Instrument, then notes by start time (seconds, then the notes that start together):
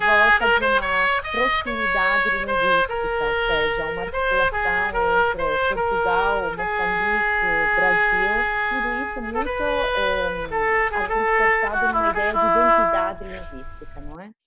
oboe
0.00 G#4
0.40 A#4
0.60 C5
0.81 C#5
1.23 D#5
1.65 C#5
2.47 C5
2.88 A#4
4.12 C5
4.52 G#4
4.93 A#4
5.38 C5
5.75 A#4
6.57 G#4
9.34 A4
9.45 B4
10.50 A4
10.91 G#4
11.08 A4
11.73 F#4
11.92 E4
12.14 G#4
12.33 E4